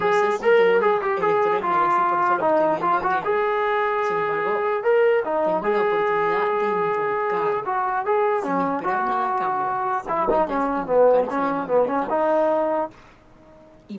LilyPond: \new Staff \with { instrumentName = "trombone" } { \time 4/4 \tempo 4 = 149 gis'4 ais'4 gis'8 g'8 gis'4 | f'2 dis'4 f'8 fis'8 | gis'1 | ais'4 dis'4 gis'2~ |
gis'2. fis'4 | gis'4 cis'4 fis'2~ | fis'4 e'8 dis'8 cis'4 b4 | cis'4 b8 cis'8 dis'2 | }